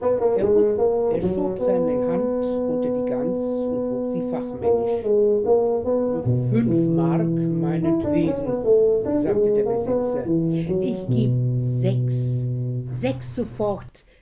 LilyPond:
\new Staff \with { instrumentName = "tuba" } { \time 4/4 \tempo 4 = 149 b8 ais8 gis4 ais4 fis4 | b1~ | b2.~ b8 ais8~ | ais8 gis4 ais4 b4 b,8~ |
b,8 e2. e'8 | d'8 cis'8 b8 a4 d'8 gis4 | ais8 b4 e4 fis4 b,8~ | b,1 | }